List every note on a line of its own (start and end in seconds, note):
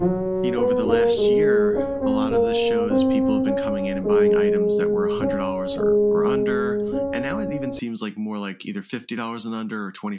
0.00 0.57 F#3
0.57 0.86 B3
0.88 1.16 A#3
1.16 1.74 G#3
1.75 2.01 C#4
2.01 2.29 C4
2.31 2.88 A#3
2.89 3.45 C4
3.45 4.03 C#4
4.03 5.18 G#3
5.21 5.77 C#4
5.77 6.92 G#3
6.92 7.78 C#4